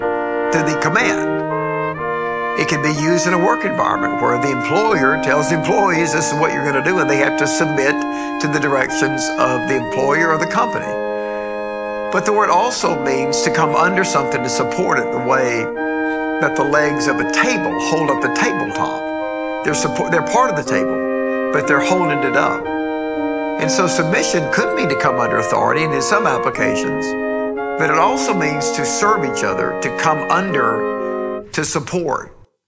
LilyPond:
<<
  \new Staff \with { instrumentName = "trumpet" } { \time 4/4 \tempo 4 = 61 ais'4. c''8 d''4 dis''4 | f''4 g''4 gis''4 g''4 | gis''4 g''8 gis''8 ais''4 gis''4~ | gis''4 f''2. |
g''4 gis''4 ais''8 gis''8 g''4~ | g''4 dis''4 f''4 g''4~ | g''4 f''8 dis''8 cis''4 dis''4 | f''2 dis''2 | }
  \new Staff \with { instrumentName = "horn" } { \time 4/4 f'4 g'8 a'8 ais'2~ | ais'1~ | ais'2. c''4~ | c''4 ais'2.~ |
ais'2.~ ais'8 c''8 | d''4 c''4. ais'4. | c''2 ais'4 gis'4~ | gis'4 ais'2 gis'8 fis'8 | }
  \new Staff \with { instrumentName = "trombone" } { \time 4/4 d'4 dis'4 f'4 dis'4 | f'4 dis'4 d'4 dis'4 | f'4 dis'2.~ | dis'4 d'2. |
dis'4 f'8 dis'8 f'4 dis'4 | d'4 g'4 f'4 dis'4~ | dis'4 f'2 dis'4 | cis'2. c'4 | }
  \new Staff \with { instrumentName = "tuba" } { \time 4/4 ais4 dis4 ais4 dis'4 | d'4 c'4 ais4 dis'4 | d'4 dis'4 g4 gis4~ | gis4 ais2. |
dis'4 d'2 dis'4 | b4 c'4 d'4 dis'8 d'8 | c'8 ais8 a4 ais4 c'4 | cis'8 c'8 ais8 gis8 fis4 gis4 | }
>>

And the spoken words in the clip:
to the command. It can be used in a work environment where the employer tells the employees this is what you're going to do and they have to submit to the directions of the employer or the company. But the word also means to come under something to support it the way that the legs of a table hold up the tabletop. They're support, they're part of the table, but they're holding it up. And so submission could mean to come under authority and in some applications, but it also means to serve each other, to come under, to support.